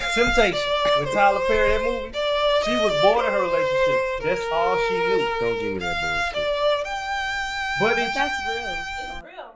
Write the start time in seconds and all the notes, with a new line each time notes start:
0.00 F5
0.52 D5
1.04 C5
2.13 D5
2.62 D#5
2.89 D5
3.17 C5
4.20 A#4
5.80 F5
6.33 D5
6.84 G5